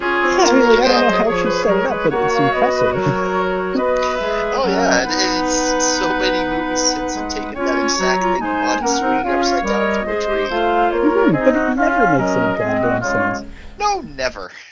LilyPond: <<
  \new Staff \with { instrumentName = "flute" } { \time 4/4 \tempo 4 = 143 cis''2 dis''4 cis''4~ | cis''4 fis''8 f''8 dis''4 cis''4~ | cis''4 dis''4 e''4 fis''4~ | fis''1~ |
fis''2 gis''4 ais''4 | gis''4 fis''4 f''4 dis''4~ | dis''4 f''4 cis''4 dis''4 | f''4 dis''2 cis''4 | }
  \new Staff \with { instrumentName = "oboe" } { \time 4/4 gis'4 ais'4 c''4 cis''8 b'8 | ais'8 b'8 cis''4. b'8 ais'4~ | ais'4 b'2 ais'4 | b'1~ |
b'2 cis''2 | c''4 ais'4 gis'8 cis''4. | c''2~ c''16 ais'8. gis'8 fis'8 | f'4 ais'4 gis'8 fis'8 f'4 | }
  \new Staff \with { instrumentName = "clarinet" } { \time 4/4 f'4. fis'8 gis'2~ | gis'4 fis'2.~ | fis'2 gis'4 cis'4 | dis'1~ |
dis'2 f'4 fis'8 f'8 | dis'4 cis'8 dis'8 f'4 ais'4 | gis'8 g'8 f'2 dis'4 | cis'2 c'4 gis4 | }
  \new Staff \with { instrumentName = "bassoon" } { \time 4/4 cis'8 c'8 ais4 gis8 fis8 f4 | fis8 gis8 ais4 b4 fis4~ | fis4 b4 gis4 fis4 | b1~ |
b4 gis4 cis'4 fis4 | gis4 ais8 c'8 cis'4 g4 | gis4 a4 ais4 c'4 | cis'4 fis4 gis4 cis4 | }
>>